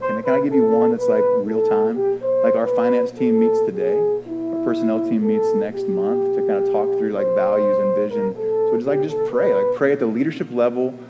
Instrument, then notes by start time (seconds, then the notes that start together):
horn
0.00 C5
0.24 B4
0.50 A4
0.97 B4
1.47 A4
1.94 G4
2.21 C5
2.62 B4
3.16 A4
3.73 G#4
4.26 E4
5.20 A4
5.72 G4
7.14 C5
8.10 A#4
8.35 A4
8.84 G4
9.08 A4
9.30 B4